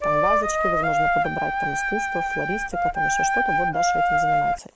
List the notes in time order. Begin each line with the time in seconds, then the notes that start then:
0.00 D5
0.42 D#5
0.83 F5
1.24 G5
2.71 F5
2.94 G5
3.73 F5